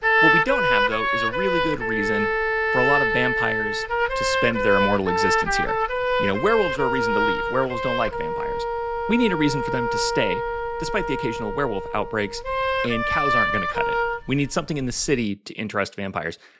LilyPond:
\new Staff \with { instrumentName = "oboe" } { \time 4/4 \tempo 4 = 135 a'4 b'4 cis''4 b'4 | a'1~ | a'8. ais'8 c''4 b'4 a'8.~ | a'16 g'8 a'8 b'4 c''4 ais'8.~ |
ais'4~ ais'16 c''4 ais'4.~ ais'16~ | ais'1~ | ais'1 | c''4 d''2 ais'4 | }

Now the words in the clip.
What we don't have, though, is a really good reason for a lot of vampires to spend their immortal existence here. You know, werewolves are a reason to leave. Werewolves don't like vampires. we need a reason for them to stay, despite the occasional werewolf outbreaks, and cows aren't going to cut it. We need something in the city to interest vampires,